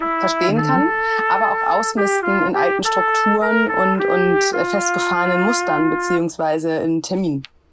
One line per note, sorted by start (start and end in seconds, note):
0.00 0.55 E4
0.56 1.96 A4
1.96 2.22 G4
2.22 2.50 F4
2.54 2.82 G4
2.84 3.40 A4
3.41 3.68 A#4
3.68 3.96 A4
3.98 4.53 G4
4.53 6.22 F4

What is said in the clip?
verstehen mhm. kann, aber auch ausmisten in alten Strukturen und, und äh, festgefahrenen Mustern beziehungsweise in Terminen